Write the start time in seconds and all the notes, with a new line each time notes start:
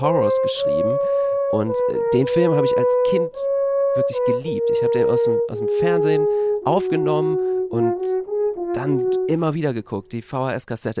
0.00 C5
0.55 C#5
1.66 B4
1.93 A#4
2.20 B4
3.33 C#5
4.12 B4
4.44 A#4
5.51 G#4
6.62 F#4
7.70 F4
7.96 F#4
8.26 G#4
8.56 F4
8.80 F#4